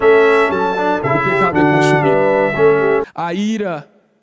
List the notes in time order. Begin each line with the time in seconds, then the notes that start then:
0.00 A3 C#4 A4 E5
0.49 F#3 A5
0.77 D4
1.02 C#3 E4 E5
1.27 G4
1.52 D3 D4 F#4 F#5
2.01 G3 B4 E5
2.53 A3 C#4 A4
2.79 G4